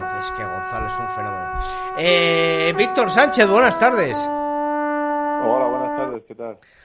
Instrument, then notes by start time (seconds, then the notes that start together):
trombone
0.00 F#4
2.05 G4
2.73 F#4
3.39 E4
4.08 D4